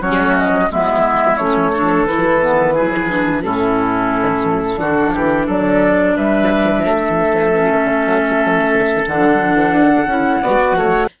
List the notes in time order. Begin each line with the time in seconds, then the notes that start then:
0.00 F#3 C#4 F#4 C#5
0.37 D#5
0.70 G#3 B3 E4 E5
1.37 A3 C#4 C#5
1.72 D4 A4
2.05 E3 E4 B4
2.41 B3
2.74 E4 G#4
3.08 D4
3.42 A2 C#4 E4 A4
4.75 D3 F#4
4.82 D4
5.13 E3 G4
5.46 F#3 A4 D5
6.16 G3 B4 E5
6.84 A3 A4
7.53 C#4
9.06 D3 D4 F#5
9.71 D4
10.06 C#4 E4
10.41 B3 F#4 D5
10.75 A3 C#5